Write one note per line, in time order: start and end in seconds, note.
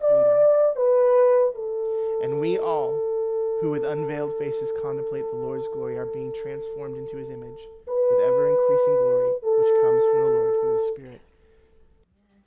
0.00 0.75 D5
0.75 1.54 B4
1.55 7.86 A4
7.87 9.43 B4
9.43 11.01 A4